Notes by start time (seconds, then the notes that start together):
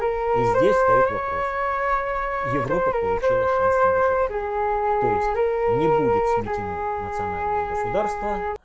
0.00 A#4
0.54 C5
1.06 C#5
2.69 C5
2.92 A#4
3.21 C5
4.29 G#4
5.35 A#4
6.45 G#4